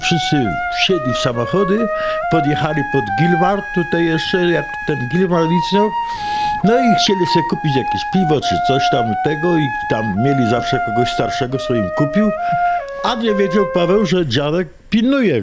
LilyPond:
\new Staff \with { instrumentName = "flute" } { \time 4/4 \tempo 4 = 136 fis''4 f''4 dis''4 cis''4 | dis''4 f''8 fis''8 gis''4 g''4 | gis''1 | ais''2 gis''4 f''4 |
ais''4 gis''4. fis''8 f''4~ | f''8 fis''8 gis''2 f''4~ | f''2 dis''2 | f''4 cis''4 c''2 | }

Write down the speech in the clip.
wszyscy wsiedli w samochody, podjechali pod Gilmar, tutaj jeszcze jak ten Gilmar liceum, no i chcieli sobie kupić jakieś piwo czy coś tam tego i tam mieli zawsze kogoś starszego, co im kupił, a nie wiedział Paweł, że dziadek pilnuje